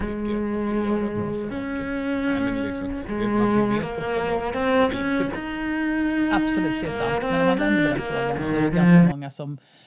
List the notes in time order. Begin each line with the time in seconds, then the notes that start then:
0.00 G#3
1.50 C#4
3.08 G#3
3.81 A#3
4.53 C4
4.92 C#4
5.34 D#4
6.85 A#3
7.22 C4
7.57 D4
7.97 A#3
8.36 D#3
8.71 F3